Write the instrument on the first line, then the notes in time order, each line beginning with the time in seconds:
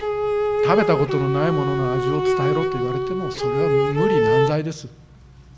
violin
0.00 G#4
1.08 F#4
3.38 G#4
3.95 A4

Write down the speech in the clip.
食べたことのないものの味を伝えろと言われてもそれは無理難題です。